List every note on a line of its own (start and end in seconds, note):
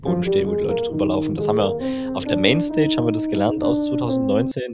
0.05 0.25 F3
0.25 0.45 G3
0.45 0.68 G#3
0.68 0.90 A#3
0.90 1.35 D#3
1.37 1.59 G#3
1.59 1.79 A#3
1.79 2.24 C4
2.26 2.69 D4
2.69 3.59 D#4
3.61 4.06 D4
4.07 4.52 C4